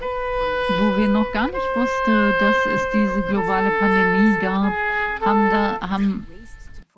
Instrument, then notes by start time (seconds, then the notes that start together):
oboe
0.00 B4
1.52 C5
3.35 A4
4.62 G#4
5.20 A4